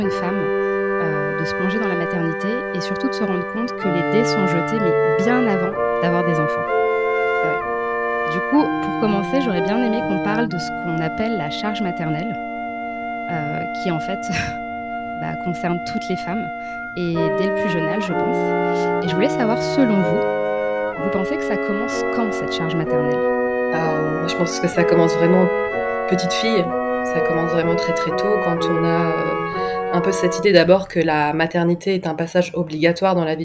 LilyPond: <<
  \new Staff \with { instrumentName = "trumpet" } { \time 4/4 \tempo 4 = 63 d''1 | f''4 e''4 d''4 f''4 | d''4 g''2 f''4~ | f''1~ |
f''2 dis''4 f''4 | fis''2 e''2 | dis''4. e''16 fis''16 e''2 | dis''4 e''8 dis''8 cis''2 | }
  \new Staff \with { instrumentName = "horn" } { \time 4/4 b'1 | d''4 cis''4 d''4 c''4 | ais'1~ | ais'1~ |
ais'2. gis'4 | fis'4 c''4 gis'4 fis'4~ | fis'2 b'4 cis''4 | b'2. ais'4 | }
  \new Staff \with { instrumentName = "trombone" } { \time 4/4 g'1 | a'4. g'8 f'2~ | f'2 dis'4 d'4~ | d'1~ |
d'2 dis'4 d'4 | dis'2 cis'2 | b4 cis'4 gis'4 fis'4~ | fis'4 e'8 fis'8 gis'4 fis'8 e'8 | }
  \new Staff \with { instrumentName = "tuba" } { \time 4/4 g1 | d4 a4 ais4 a4 | ais4 dis8 f8 g8 dis8 ais4~ | ais1~ |
ais2 g4 f4 | dis4 gis4 cis'4 ais4 | b4 ais4 gis4 ais4 | b8 ais8 gis8 fis8 e4 fis4 | }
>>